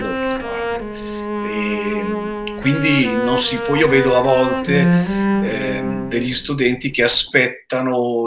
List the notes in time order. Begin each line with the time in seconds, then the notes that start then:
0.00 C4
0.40 A#3
0.80 G#3
2.63 C#4
3.03 B3
3.43 A#3
3.85 B3
4.25 C4
4.66 F3
5.06 G3
5.48 C3